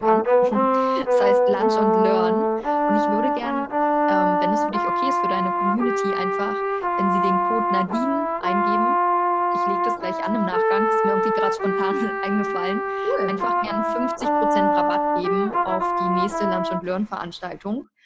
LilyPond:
\new Staff \with { instrumentName = "trombone" } { \time 4/4 \tempo 4 = 114 a8 b8 c'4 b4 a4~ | a4 d'4. cis'8 d'4~ | d'4 f'2 g'4~ | g'4 f'2 e'4 |
f'2. e'4 | a'2 g'2~ | g'4. f'8 e'4 d'4~ | d'4 g'8 f'16 e'16 f'4 e'4 | }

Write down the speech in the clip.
kann. das heißt Lunch und Learn. Und ich würde gern, ähm, wenn es für dich okay ist, für deine Community einfach, wenn sie den Code Nadine eingeben, ich lege das gleich an im Nachgang, ist mir irgendwie gerade spontan eingefallen, cool. einfach gern 50% Rabatt geben auf die nächste Lunch and Learn Veranstaltung.